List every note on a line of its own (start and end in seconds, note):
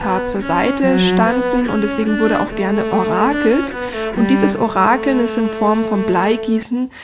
0.00 0.40 B3
0.41 0.82 C#4
0.82 1.23 F#3
1.23 1.65 B3
1.66 2.06 C#4
2.06 2.48 D4
2.50 3.32 A3
3.32 3.50 D4
3.50 3.71 C#4
3.72 3.92 B3
3.92 4.13 A3
4.15 4.54 G3
4.54 6.61 A3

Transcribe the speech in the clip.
Tat zur Seite standen und deswegen wurde auch gerne orakelt. Und dieses Orakeln ist in Form von Bleigießen